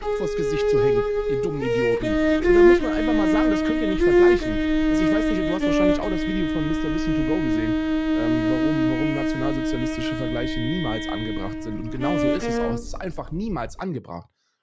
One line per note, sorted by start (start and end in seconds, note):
0.01 1.61 G#4
1.61 2.01 A#4
2.02 2.42 D#4
2.43 2.79 F4
2.79 3.99 D#4
3.99 4.39 F4
4.40 5.60 D#4
5.60 6.00 D4
6.00 12.00 D#4
12.00 12.40 D4
12.40 12.80 A#3